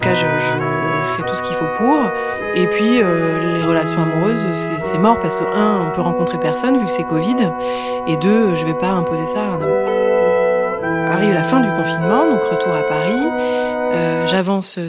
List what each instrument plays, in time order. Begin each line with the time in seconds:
0.00 tuba B2, trombone D#4, horn F#4, trumpet B4
0.59 trombone E4, trumpet C#5
1.19 tuba B3, trombone F#4, horn B4, trumpet D#5
1.78 tuba A#3
2.40 tuba G#3, trombone G#4
2.97 tuba F#3
3.59 tuba E3, trumpet E5
4.80 tuba F#3, trombone F#4, horn A#4
5.97 tuba B3, horn B4, trumpet D#5
9.59 tuba G3, trombone B3, trumpet E5
10.20 tuba F#3
10.77 tuba E3, trombone E4, trumpet G5
11.99 tuba A3, horn C5, trumpet F#5
13.20 tuba B3, trombone D#4, horn B4